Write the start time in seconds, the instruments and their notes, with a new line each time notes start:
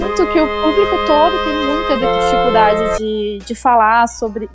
0.00 bassoon G#3, clarinet G#4, oboe C5, flute D#5
1.99 bassoon F3, clarinet A4, flute F5
2.52 flute D#5